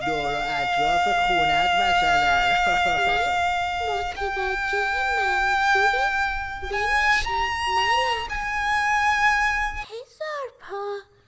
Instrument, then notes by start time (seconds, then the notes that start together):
violin
0.00 F5
4.16 G5
6.71 G#5
7.24 A#5
8.29 G#5